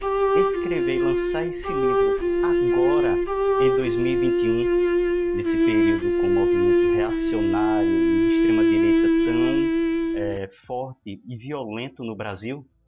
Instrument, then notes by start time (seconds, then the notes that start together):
viola
0.01 G4
0.53 F4
1.63 G4
2.20 F4
3.26 G4
3.84 F4
5.44 E4
6.00 F4
7.08 E4